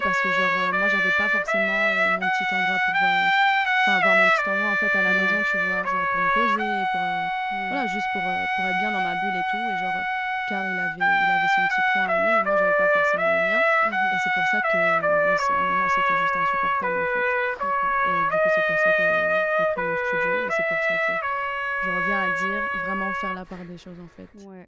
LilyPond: \new Staff \with { instrumentName = "trumpet" } { \time 4/4 \tempo 4 = 82 cis''4 d''4 e''4 fis''4 | g''4 fis''8 e''8 d''2 | cis''4 fis''2.~ | fis''2. g''4 |
fis''8 e''8 d''4 e''4 fis''4 | e''8 d''8 cis''2 b'4 | cis''4 dis''2 b'4 | e''4 cis''2. | }